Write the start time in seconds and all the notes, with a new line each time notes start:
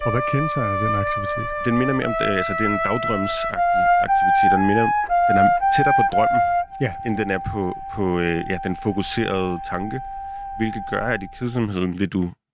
0.00 D5
2.00 E5
3.55 F5
4.07 G5
4.56 G#5
5.08 F5
5.59 G5
6.11 F5
6.62 G5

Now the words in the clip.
Og hvad kendetegner den aktivitet? Den minder mere om, øh, altså det er en dagdrømsagtig aktivitet, og den, minder, den er tættere på drømmen, ja. end den er på, på øh, ja, den fokuserede tanke, hvilket gør, at i kedsomheden vil du